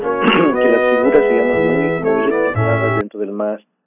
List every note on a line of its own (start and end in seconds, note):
0.00 0.51 A#3
0.00 0.49 C#4
0.00 1.00 F#4
0.00 0.54 C#5
0.49 2.00 B3
0.49 1.01 B3
0.49 1.04 D#5
1.00 1.52 G#3
1.00 2.00 G#4
1.00 2.04 E5
1.54 2.01 E3
2.01 2.51 A3
2.01 2.28 A3
2.01 2.54 E4
2.01 2.29 C#5
2.28 2.53 B3
2.28 2.55 D5
2.54 3.01 A2
2.54 3.01 C#4
2.54 2.78 A4
2.54 3.01 E5
2.78 3.01 G4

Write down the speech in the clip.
que las figuras, digamos, muy muy rechazadas dentro del MAS,